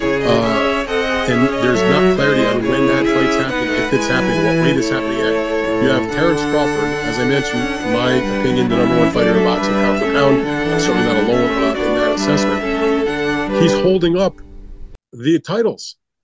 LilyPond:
<<
  \new Staff \with { instrumentName = "violin" } { \time 4/4 \tempo 4 = 138 cis''8 dis''8 e''4 fis''4 e''8 dis''8 | e''4 dis''4 cis''4 e''4 | fis''4 gis''2 cis''4~ | cis''2 fis''2~ |
fis''1 | e''4 d''8 e''2~ e''8 | fis''2 e''4 d''4 | e''2 fis''4 b'4 | }
  \new Staff \with { instrumentName = "violin" } { \time 4/4 gis'4 cis''4 dis''4 cis''4~ | cis''4 c''4 gis'2 | b'2. a'4~ | a'1~ |
a'2 b'2 | e'4 a'4 b'4 a'4~ | a'2~ a'8 g'8 fis'4 | b'4 a'2 g'4 | }
  \new Staff \with { instrumentName = "viola" } { \time 4/4 e'8 fis'8 gis'4 a'8 gis'4. | a'8 fis'8 dis'8 e'16 fis'16 e'2 | dis'4 e'2.~ | e'2 d'2~ |
d'1 | cis'4 d'2 cis'4 | d'2 cis'4 d'4~ | d'4 cis'4 d'2 | }
  \new Staff \with { instrumentName = "cello" } { \time 4/4 cis4 cis'4 c'4 cis'4 | fis4 gis4 cis4 cis'4 | b8 a8 gis8 fis8 e4 a4~ | a4 a,4 d2~ |
d4 d'8 cis'8 b8 a8 g8 fis8 | g8 e8 fis4 g4 a4 | d8 e8 fis8 g8 a4 b8 a8 | g4 a4 d4 g4 | }
>>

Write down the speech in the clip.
uh, and there's not clarity on when that fight's happening, if it's happening, what weight it's happening at. You have Terrence Crawford, as I mentioned, my opinion, the number one fighter in boxing, pound for pound. I'm certainly not alone uh, in that assessment. He's holding up the titles.